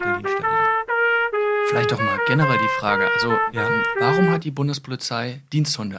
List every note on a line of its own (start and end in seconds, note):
0.00 0.21 F4
0.24 0.42 G4
0.42 0.86 A4
0.88 1.32 A#4
1.32 1.97 G#4
1.97 2.17 C#5
2.17 2.39 A#4
2.40 2.84 C5
2.88 3.28 A#4
3.28 3.51 A4
3.56 3.95 A#4
3.95 4.39 G4